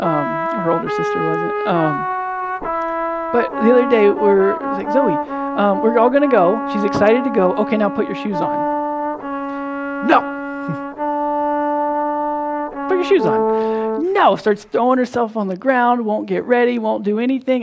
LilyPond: \new Staff \with { instrumentName = "trombone" } { \time 4/4 \tempo 4 = 137 e'2 gis'2 | fis'2 e'2 | cis'4. d'8 e'8 cis'8 d'4 | cis'4 d'4 cis'2~ |
cis'2. d'4~ | d'4 cis'2.~ | cis'4 d'2.~ | d'4 cis'4 a2 | }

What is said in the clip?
Um, her older sister wasn't. Um, but the other day, we we're like, Zoe, um, we're all going to go. She's excited to go. Okay, now put your shoes on. No. put your shoes on. No, starts throwing herself on the ground, won't get ready, won't do anything.